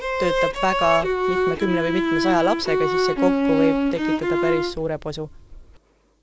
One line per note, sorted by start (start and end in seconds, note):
0.00 0.53 C5
0.54 1.03 C#5
1.03 1.56 F#4
1.59 2.64 E4
2.66 3.16 F#4
3.16 3.95 C#4
3.96 4.21 D#4
4.21 4.74 F4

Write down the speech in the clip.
töötab väga mitmekümne või mitmesaja lapsega, siis see kokku võib tekitada päris suure posu